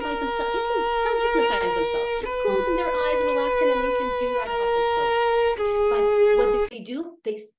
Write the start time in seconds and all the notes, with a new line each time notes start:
0.00 A#4
2.25 B4
4.45 A#4
5.57 G#4